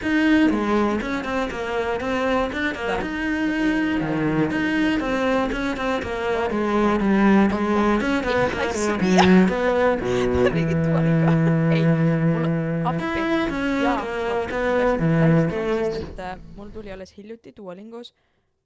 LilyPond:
\new Staff \with { instrumentName = "cello" } { \time 4/4 \tempo 4 = 120 dis'4 gis4 cis'8 c'8 ais4 | c'4 d'8 ais8 dis'2 | dis4 dis'4 c'4 cis'8 c'8 | ais4 gis4 g4 gis4 |
cis'8 b8 ais8 gis8 fis4 b4 | b,4 e2.~ | e2 e'4 cis'4 | ais4 b4 e4 a4 | }